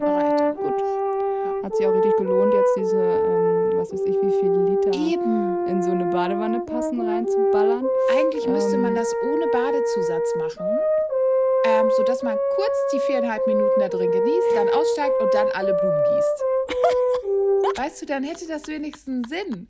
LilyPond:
\new Staff \with { instrumentName = "horn" } { \time 4/4 \tempo 4 = 108 d'4 g'2 a'4 | b'4 a'2 g'4~ | g'4 f'2. | dis'8 f'8 g'4 c''4 ais'4~ |
ais'2. dis''4 | c''2 cis''2 | c''4 ais'2 c''4 | d''4. c''8 b'4 g'4 | }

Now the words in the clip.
Reicht dann. Gut. auch. Hat sich auch richtig gelohnt, jetzt diese, ähm, was weiß ich, wie viele Liter Eben. in so eine Badewanne passen, reinzuballern. Eigentlich müsste man Ähm, das ohne Badezusatz machen, ähm, sodass man kurz die viereinhalb Minuten da drin genießt, dann aussteigt und dann alle Blumen gießt. weißt du, dann hätte das wenigstens Sinn.